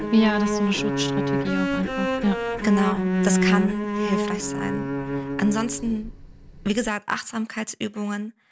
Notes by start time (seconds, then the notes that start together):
0.00 G#3
0.76 C#3
1.46 C#4
1.86 C4
2.22 A#3
2.60 G#3
2.95 F#3
3.69 G#3
4.38 C#3